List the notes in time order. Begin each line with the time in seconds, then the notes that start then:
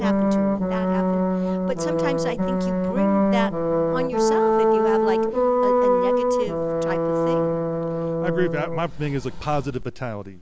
0.00 G3
0.58 F#3
1.74 E3
2.37 F#3
2.94 G3
3.50 E3
4.11 A3
5.32 B3
6.45 E3